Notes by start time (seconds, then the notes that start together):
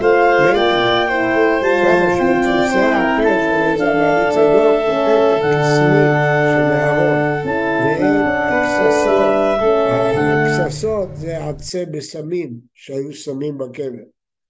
0.00 A3 F4 C5 F5
0.54 A#3 D5 G5
1.08 E4 C5
1.34 A3
1.61 G3 F4 A5
1.87 F3
2.18 C4 G5
2.45 D5
2.69 E4 C5
2.95 A#4
3.23 C#4 A4 A5
3.77 D4 F5
4.33 A3 E5
4.85 C#4
5.41 D3 D4 F#5
7.43 C#4 E4 A5
7.96 D4 F#5
8.24 C#4
8.49 B3 B4
8.79 A3
9.05 G3 E5
9.59 A3 C#4 A4
10.14 D3 A3 F#5